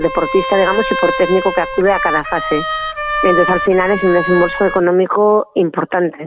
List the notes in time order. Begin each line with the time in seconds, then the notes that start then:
0.00 C5
1.85 D5
2.23 D#5
2.95 D5
3.70 C#5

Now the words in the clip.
deportista, digamos, y por técnico que acude a cada fase. Entonces, al final es un desembolso económico importante.